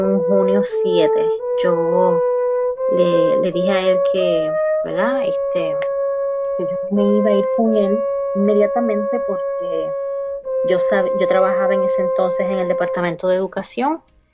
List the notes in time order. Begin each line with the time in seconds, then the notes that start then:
0.00 B4
0.69 A4
1.39 B4
2.77 C5
3.50 C#5
4.17 D#5
4.87 C#5
6.95 C5
7.64 C#5
10.43 C5